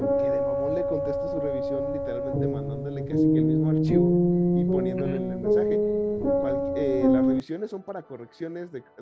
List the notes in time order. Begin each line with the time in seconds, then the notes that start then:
0.00 C#4
2.33 C#3
3.10 D#3
3.89 F3
4.67 F#3
5.43 G#3
6.23 C#4
7.01 C4